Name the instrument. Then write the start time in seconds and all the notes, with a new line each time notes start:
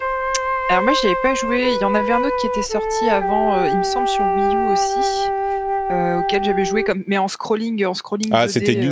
flute
0.00 C5
1.60 B4
2.69 A4
3.20 G4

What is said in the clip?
Alors moi, j'y avais pas joué. Il y en avait un autre qui était sorti avant, euh, il me semble sur Wii U aussi, euh, auquel j'avais joué comme mais en scrolling, en scrolling Ah, 2D, c'était New euh,